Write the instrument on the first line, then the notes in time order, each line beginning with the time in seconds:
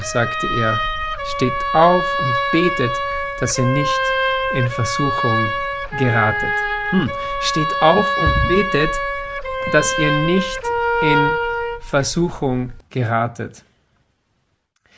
oboe
0.00 D#5
1.17 C#5
3.55 C5
4.68 C#5
5.91 G#4
7.06 C#5
9.43 C5
10.63 A#4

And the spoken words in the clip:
sagte er. Steht auf und betet, dass ihr nicht in Versuchung geratet. Hm, steht auf und betet, dass ihr nicht in Versuchung geratet.